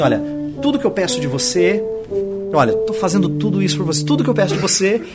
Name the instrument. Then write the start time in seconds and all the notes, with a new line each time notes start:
tuba
0.00 D4
0.56 C#4
1.07 B3
1.55 A3
2.09 G3
2.64 A3
3.10 D3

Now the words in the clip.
olha, tudo que eu peço de você, olha, estou fazendo tudo isso por você. Tudo que eu peço de você